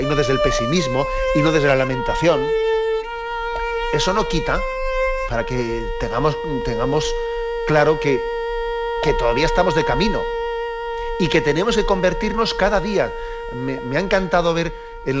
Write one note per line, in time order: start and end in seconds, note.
0.01 0.76 D5
0.76 1.89 C5
1.89 2.27 A#4
2.28 3.03 A4
3.03 4.55 A#4
4.55 5.31 C5
5.31 15.18 A#4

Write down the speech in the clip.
y no desde el pesimismo y no desde la lamentación, eso no quita para que tengamos, tengamos claro que, que todavía estamos de camino y que tenemos que convertirnos cada día. me ha encantado ver en